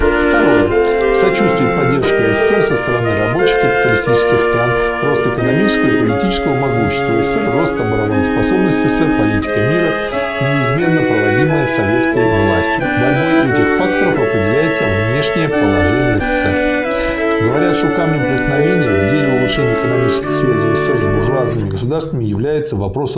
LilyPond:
<<
  \new Staff \with { instrumentName = "trumpet" } { \time 4/4 \tempo 4 = 89 ais'4 f''2 dis''4 | d''8 dis''8 f''4 d''2 | dis''4 f''2~ f''8 fis''8 | gis''2 dis''4 e''4 |
fis''4 gis''4 a''4 g''4 | fis''4 e''2 fis''4 | g''8 fis''8 e''4 fis''2 | e''2 d''2 | }
  \new Staff \with { instrumentName = "clarinet" } { \time 4/4 f'4. g'8 a'4 ais'4~ | ais'4 c''4 ais'2 | gis'1~ | gis'2 c''4 cis''4 |
b'2 cis''4 b'4 | a'8 b'8 cis''2 d''4 | b'4. a'4. b'4~ | b'4 a'8 g'8 fis'2 | }
  \new Staff \with { instrumentName = "cello" } { \time 4/4 d'4 c'2 g'4 | f'1 | dis'4 cis'2. | dis'2 gis'2 |
fis'4 e'2 d'8 e'8 | fis'8 g'8 a'2. | d'4 e'4 d'2~ | d'4 cis'4 a2 | }
  \new Staff \with { instrumentName = "tuba" } { \time 4/4 ais4 a4 f4 g8 a8 | ais4 a4 ais2 | c'4 cis'4 cis4 cis'4 | c'2 gis4 cis'4 |
dis'4 e'4 a4 b8 cis'8 | d'4 a2 d'4 | b4 cis'4 d'8 cis'8 b8 a8 | g4 a4 d2 | }
>>